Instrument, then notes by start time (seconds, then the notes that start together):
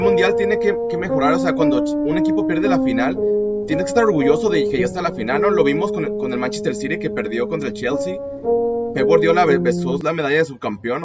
tuba
0.00 A#3
1.08 C4
1.58 D4
2.10 D#4
2.62 C4
3.15 G#3
3.70 C#4
4.20 A#3
4.45 G#3
4.76 F#3
5.29 G#3
7.89 C#4
8.43 A#3
8.94 G#3
9.47 F3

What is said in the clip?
mundial tiene que, que mejorar. O sea, cuando un equipo pierde la final, tienes que estar orgulloso de que ya está la final, ¿no? Lo vimos con, el- con el Manchester City que perdió contra el Chelsea. Pep Guardiola be- besó la medalla de subcampeón.